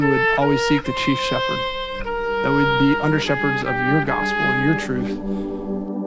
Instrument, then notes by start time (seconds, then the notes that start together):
oboe
0.00 A4
0.40 A#4
0.83 C5
2.05 A#4
3.25 G#4
3.64 G4
4.07 G#4